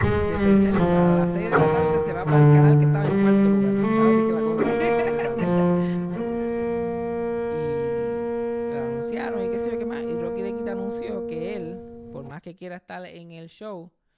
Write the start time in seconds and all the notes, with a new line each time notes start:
0.02 G#3
0.37 G3
0.77 F3
1.57 D#3
2.29 D3
3.08 G3
3.83 A3
4.63 A#3
5.39 F3
6.15 A#3